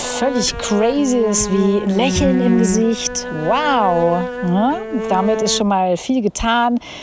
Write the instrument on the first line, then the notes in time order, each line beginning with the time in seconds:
cello
0.00 B3
0.49 A#3
0.95 G#3
1.88 F#3
2.81 B3
4.70 A3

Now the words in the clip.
völlig Crazyes wie ein Lächeln im Gesicht. Wow, ja, damit ist schon mal viel getan.